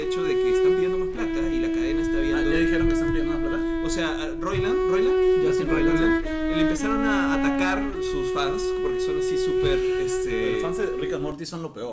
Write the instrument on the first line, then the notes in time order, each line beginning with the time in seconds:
viola
0.01 F#4
1.16 E4
4.52 F#4
5.67 E4
6.24 D#4
6.78 C#4
7.93 F#4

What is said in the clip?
hecho de que están pidiendo más plata y la cadena está Ah, viendo... ¿Ya dijeron que están pidiendo más plata? O sea, a Roiland, Roiland, Justin Roiland, le empezaron a atacar sus fans porque son así súper, este... Los fans de Rick and Morty son lo peor.